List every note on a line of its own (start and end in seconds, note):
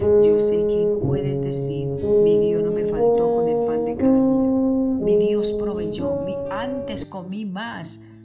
0.00 1.00 G#3
1.03 2.01 C#3
2.01 2.96 G#3
2.96 3.96 A#3
4.00 5.00 C4
5.00 5.99 G#3
5.99 6.99 C#4